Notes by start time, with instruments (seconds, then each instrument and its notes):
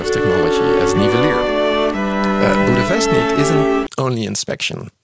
0.00 cello D4, viola D4, violin F#4 A4
0.47 cello C#4
0.96 cello B3, violin D5
1.46 cello A3
1.92 cello G3, violin B4 E5
2.85 cello A3, viola C#4, violin A4
3.37 violin G4